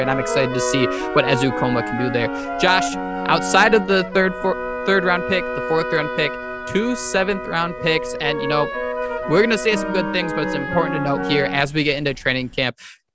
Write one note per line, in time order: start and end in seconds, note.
0.00 0.25 G#3
0.00 0.50 G#4
0.00 1.00 B4
0.00 0.48 E5
0.25 0.50 A#3
0.49 0.75 B3
0.49 1.45 F#4
0.49 0.96 D#5
0.75 0.98 C#4
0.96 1.22 D#4
0.96 1.46 A#4
0.96 2.41 F#5
1.22 1.46 A#3
1.45 1.71 B3
1.45 1.94 D#4
1.45 2.19 G#4
1.71 1.94 G#3
1.94 3.87 C#4
1.94 2.18 C#4
2.19 2.91 C#3
2.19 2.41 A#4
2.41 2.90 B4
2.41 2.89 F5
2.89 4.36 F#3
2.89 4.10 A#4
2.89 3.85 F#5
3.87 9.68 F#4
3.87 4.11 E5
4.10 8.21 B4
4.10 8.24 D#5
4.37 7.75 B2
7.75 8.20 B3
8.20 8.68 A#3
8.20 8.71 C#5
8.20 8.95 C#5
8.71 9.20 B3
8.71 9.92 D#5
8.95 9.07 B4
9.08 9.20 A#4
9.20 9.69 B2
9.20 9.67 B4
9.67 10.16 G3
9.67 10.66 D#4
9.67 10.16 A#4
9.92 10.16 C#5
10.16 10.40 G#3
10.16 11.15 G#4
10.16 10.65 B4
10.42 10.66 F#3
10.66 11.13 F3
10.66 11.64 C#4
10.66 11.12 C#5
11.12 11.61 F#3
11.12 11.64 F#4
11.12 11.60 A#4